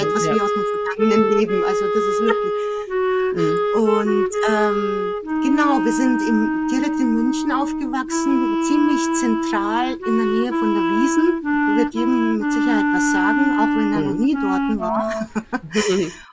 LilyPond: \new Staff \with { instrumentName = "clarinet" } { \time 4/4 \tempo 4 = 126 gis'2 a'4 gis'4~ | gis'2 fis'4 gis'4 | a'8 fis'8 gis'2 dis'4~ | dis'1~ |
dis'4 e'2.~ | e'4 fis'4 e'2 | d'4 e'4 d'2~ | d'2 cis'4 a4 | }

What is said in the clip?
auch so etwas ja. wie aus einem vergangenen Leben. Also das ist wirklich Mhm. Und ähm, genau, wir sind im, direkt in München aufgewachsen, ziemlich zentral in der Nähe von der Wiesen. Wird jedem mit Sicherheit was sagen, auch wenn er mhm. noch nie dort war. Mhm.